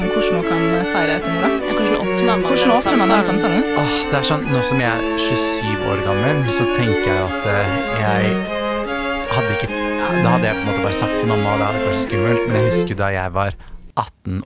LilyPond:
<<
  \new Staff \with { instrumentName = "violin" } { \time 4/4 \tempo 4 = 149 d''4 e''4 fis''4 e''4 | d''4 cis''4 d''4 e''4 | fis''2. gis''4 | a''2. gis''4~ |
gis''4 fis''4 f''2 | dis''2 f''4 g''4 | gis''2 g''8 f''8 dis''4 | f''2 cis''4 c''4 | }
  \new Staff \with { instrumentName = "violin" } { \time 4/4 a'2.~ a'8 g'8 | fis'8 gis'8 ais'4 b'4 a'4~ | a'2. b'4 | cis''2 d''2 |
cis''4 a'8 b'8 cis''2~ | cis''4 c''4 cis''2 | c''2 ais'4. gis'8~ | gis'8 ais'8 c''4 ais'4. a'8 | }
  \new Staff \with { instrumentName = "viola" } { \time 4/4 fis'4 e'4 d'4 cis'4 | d'4 fis'2 e'4 | d'1 | e'2 fis'2 |
f'4 fis'4 gis'4 cis'8 gis'8 | ais'4 gis'2 ais'4 | dis'4 f'8 dis'8 cis'4 dis'4 | cis'4 c'4 f'4 fis'8 f'8 | }
  \new Staff \with { instrumentName = "cello" } { \time 4/4 d'4 cis'4 d'4 a4 | b4 fis4 b4 cis'4 | d'2 c'4 b4 | a2 d'8 cis'8 b4 |
cis'8 d'4. cis'8 b8 ais8 gis8 | fis4 gis4 cis'4 ais4 | gis4 f4 ais4 c'4 | cis'4 a4 ais4 dis8 f8 | }
>>